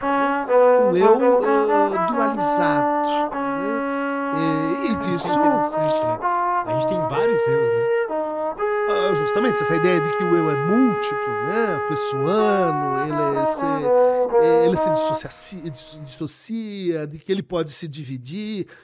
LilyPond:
\new Staff \with { instrumentName = "trombone" } { \time 4/4 \tempo 4 = 126 cis'4 b4 a8 b8 cis'8 d'8 | e'8 cis'8 d'2 cis'4~ | cis'2. d'4 | dis'4 f'4 dis'4 ais'4~ |
ais'4 dis'4 gis'2~ | gis'1~ | gis'2 fis'4. e'8 | dis'8 cis'8 b4 ais4 dis'4 | }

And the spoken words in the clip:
Né? Um eu uh, dualizado. Né? E, e disso. Isso é interessante, né? A gente tem vários eus, né? Uh, justamente, essa ideia de que o eu é múltiplo, né? Pessoano, ele se, ele se dissocia, dissocia, de que ele pode se dividir.